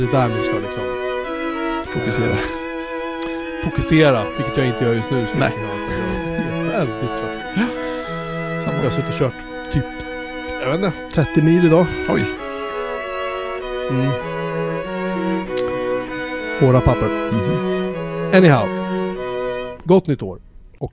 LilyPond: <<
  \new Staff \with { instrumentName = "violin" } { \time 4/4 \tempo 4 = 97 b'8 cis''8 dis''4 e''4 fis''4 | gis''2. fis''4~ | fis''4 gis''2 fis''4~ | fis''8 e''2~ e''8 fis''4~ |
fis''2 gis''4 fis''4 | e''2 dis''4 cis''4~ | cis''4 b'4 fis''4 e''4 | dis''4 cis''2 dis''4 | }
  \new Staff \with { instrumentName = "violin" } { \time 4/4 fis'4 b'4. ais'8 b'4~ | b'2 cis''2 | b'2~ b'8 cis''16 dis''16 cis''4 | b'1~ |
b'1 | cis''2 b'2 | ais'4 fis'4 b'2~ | b'2 ais'4 b'4 | }
  \new Staff \with { instrumentName = "viola" } { \time 4/4 dis'8 e'8 fis'4 e'4 fis'4 | e'1 | dis'4 e'2. | dis'4 gis'2 dis'4~ |
dis'2 e'4 fis'4 | gis'4 fis'2 gis'4 | fis'8 e'8 dis'2 e'4 | fis'4 gis'4 fis'2 | }
  \new Staff \with { instrumentName = "cello" } { \time 4/4 b2 cis'4 dis'4 | e'4. dis'8 cis'8 b8 a4 | b8 a8 gis8 fis8 e4 a4 | b4 e2 b4~ |
b2 e'4 dis'4 | cis'8 b8 ais4 b4 e4 | fis4 b,4 b8 a8 gis4 | fis4 e4 fis4 b,4 | }
>>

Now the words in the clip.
det är där ni ska liksom Fokusera. Eh, fokusera, vilket jag inte gör just nu, så Nej. hör, för jag är väldigt trött. Som Jag har suttit och kört typ, jag vet inte, 30 mil idag. Oj. Mm. Hårda papper. Mhm. Anyhow. Gott nytt år. Och